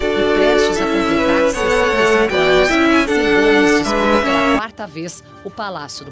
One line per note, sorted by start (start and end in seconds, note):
0.00 0.77 D4
0.00 0.76 F#4
0.00 1.16 A4
0.00 0.75 D5
0.75 1.53 C#4
0.75 1.53 E4
0.75 1.52 E5
1.17 1.53 B4
1.53 1.91 B3
1.53 2.29 A4
1.53 2.30 C#5
1.53 2.29 F#5
1.91 2.29 A3
2.29 2.68 B3
2.29 2.68 F#4
2.29 2.68 D5
2.29 2.86 G5
2.68 3.09 C#4
2.68 3.06 E4
2.68 3.05 E5
2.91 3.07 G#5
3.05 4.21 D4
3.05 3.85 D4
3.05 3.82 A4
3.05 3.83 F#5
3.83 4.22 G#3
3.83 4.24 B4
3.83 4.59 E5
4.21 4.59 A#3
4.21 4.59 C#4
4.21 4.59 C#5